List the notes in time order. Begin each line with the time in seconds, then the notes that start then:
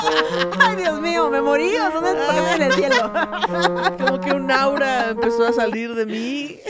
0.01 D#3
0.29 F3
0.53 F#3
0.86 G#3
1.13 A#3
1.71 D#4
2.00 D#3
2.28 F3
2.57 F#3
2.87 G#3
3.47 F3
3.97 F#3
4.59 G#3
5.15 A#3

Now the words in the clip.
¡Ay, Dios mío! ¿Me morí dónde? ¿Por qué estoy en el cielo? Como que un aura empezó a salir de mí.